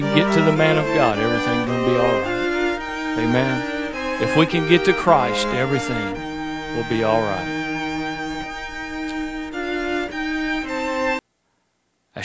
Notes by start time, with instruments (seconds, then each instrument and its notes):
0.00 cello G3, viola G4, violin A#4 D5
0.27 violin E5
0.55 cello A3, viola F4, violin C5 F5
0.84 viola E4, violin A5
1.12 cello B3, viola D4, violin D5 G5
1.65 cello C4, viola G4, violin C5 D#5
2.23 cello D4, viola F4, violin F5
2.53 violin A#4
2.76 cello D#4, viola D#4, violin G5
3.35 cello D4
3.91 cello C4, violin C5 G#5
4.47 cello A#3, violin G4 G5
5.05 cello G#3, violin C5 F5
5.60 cello A#3, viola D4, violin A#4
6.14 cello D#3, viola D#4, violin G5
8.42 cello D#4
9.52 cello D4, viola F4, violin F5
10.11 cello D#4, viola D#4, violin G5
10.62 cello C4, violin C5 A5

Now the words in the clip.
can get to the man of God, everything's going to be all right. Amen. If we can get to Christ, everything will be all right. As